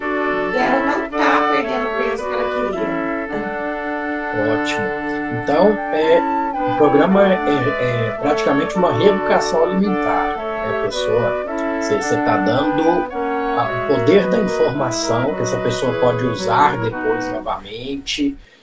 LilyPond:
<<
  \new Staff \with { instrumentName = "flute" } { \time 4/4 \tempo 4 = 110 d''4 e''4 fis''4 e''4 | d''4 e''4 fis''2~ | fis''2~ fis''8 g''8 a''4 | g''4 fis''4 e''4. d''8~ |
d''2 fis''4 e''4 | d''4 e''4 fis''4 g''4 | fis''4 e''4 dis''4 e''4 | dis''4 cis''2 b'4 | }
  \new Staff \with { instrumentName = "oboe" } { \time 4/4 a'2 d''4 cis''4 | b'4 a'2.~ | a'1 | b'8 cis''8 d''2 cis''4 |
a'2 d''4 cis''4 | b'4 a'2 b'4 | cis''2 b'4. ais'8 | b'2~ b'8 ais'8 fis'4 | }
  \new Staff \with { instrumentName = "clarinet" } { \time 4/4 fis'4 e'4 a'4. g'8 | fis'4 e'4 d'2~ | d'2. e'4 | d'8 e'8 fis'8 d'8 b'4 a'4 |
fis'2 a'4. g'8 | fis'4 e'4 d'2 | cis'4 fis'2 e'4 | fis'4 gis'4 fis'8. e'16 dis'4 | }
  \new Staff \with { instrumentName = "bassoon" } { \time 4/4 d'4 cis'4 d'4 a4 | b4 cis'4 d'2 | d2 d'4 cis'4 | b4 a4 gis4 a4 |
d2 d'4 a4 | b4 cis'4 d'4 b4 | ais4 gis8 ais8 b8 ais8 gis4 | fis4 e4 fis4 b,4 | }
>>